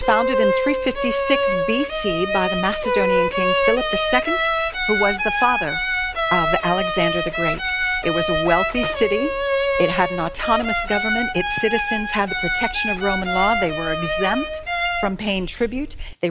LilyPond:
\new Staff \with { instrumentName = "violin" } { \time 4/4 \tempo 4 = 127 c''2 cis''2 | dis''2 b'4 cis''4 | dis''4 e''4 fis''4 gis''4 | fis''4 e''4 dis''4. e''8 |
fis''4 dis''4 e''8 dis''8 cis''4~ | cis''2 dis''8 f''8 fis''4 | gis''2 fis''4 gis''8 fis''8 | f''4 dis''2 f''4 | }